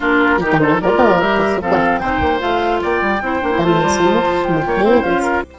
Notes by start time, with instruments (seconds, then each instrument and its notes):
0.00 bassoon A#3, clarinet D4, oboe F4, flute A#4
0.40 bassoon D#3, clarinet D#4, oboe G4
0.59 oboe A4, flute C5
0.80 bassoon A#3, clarinet F4, oboe A#4, flute D5
1.19 bassoon G3, clarinet G4, flute E5
1.61 bassoon F3, clarinet C4, oboe A4, flute F5
1.99 bassoon C4, clarinet D#4, oboe C5, flute G5
2.20 bassoon A#3
2.38 bassoon A3, clarinet F4, flute F5
2.81 bassoon A#3, oboe D5, flute G5
3.01 bassoon G3
3.21 bassoon C4, clarinet E4, oboe C5
3.41 bassoon A#3, clarinet D4
3.50 clarinet E4
3.62 bassoon A3, clarinet F4, flute A5
3.82 bassoon G3
4.03 bassoon F3
4.43 flute G5
4.66 bassoon A#3, oboe C#5
4.83 bassoon C4, clarinet E4, oboe C5
5.01 bassoon C#4, clarinet F4, flute F5
5.22 oboe A#4